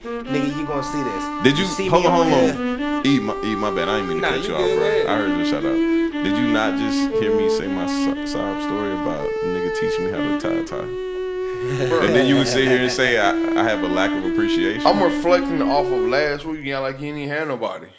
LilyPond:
\new Staff \with { instrumentName = "viola" } { \time 4/4 \tempo 4 = 118 ais8 c'8 d'2. | c'4 b8 d'8 g'2~ | g'4 a'4 d'4 e'4 | d'4 cis'4 a4 cis'4 |
d'2 a'2 | d'8 e'8 fis'2.~ | fis'2 e'4 d'4 | e'4 d'4 cis'4 fis'4 | }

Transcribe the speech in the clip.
nigga, you gonna see this? Did you, see hold me on, hold on? here? E, my, e, my bad. I didn't mean to Nah, cut you you, good, off, go bro. ahead. I heard your shout out. Did you not just hear me say my so- sob story about nigga teaching me how to tie a tie? and then you would sit here and say I, I have a lack of appreciation. I'm reflecting off of last week. You like you didn't had nobody.